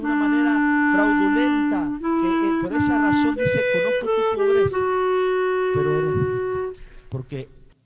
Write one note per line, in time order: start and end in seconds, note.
0.00 2.00 D4
2.00 2.67 E4
2.68 3.36 D4
3.36 4.03 B4
4.04 4.36 A4
4.36 4.70 G4
4.70 6.72 F#4